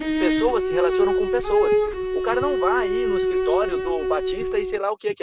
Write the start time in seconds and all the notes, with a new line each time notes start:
0.00 D#4
0.49 F#4
1.43 G#4
1.93 F#4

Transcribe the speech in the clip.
pessoas se relacionam com pessoas. O cara não vai ir no escritório do Batista e sei lá o que, que